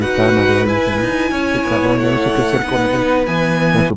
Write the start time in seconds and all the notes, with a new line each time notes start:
0.00 D#4 F#4 B4 F#5
0.66 E4 G#5
1.00 D#4
1.31 C#4 C#5
1.63 B3
1.96 A3 F#5
2.61 B3 D#4 B4
3.26 E3 B3 G#5